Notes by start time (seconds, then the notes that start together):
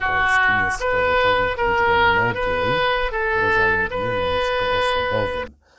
0.00 F#4
0.80 B4
1.57 A#4
2.34 B4
3.11 A4
3.90 B4